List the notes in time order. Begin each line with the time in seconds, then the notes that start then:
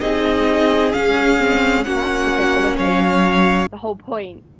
0.00 C4 D#4 G#4 D#5
0.92 C#4 F5
1.38 C4
1.83 A#3 C#4 F#4 F#5
2.76 F#3 C#5 F5